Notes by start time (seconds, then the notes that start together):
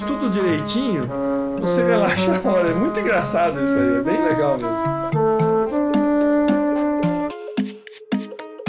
0.00 G#3
1.07 C#3
1.61 F3
2.15 F#3
2.43 G#3
3.52 C#4
4.03 D#4
4.61 E4
5.13 A3
5.70 D4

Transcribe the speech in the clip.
tudo direitinho, você relaxa a hora. É muito engraçado isso aí, é bem legal mesmo.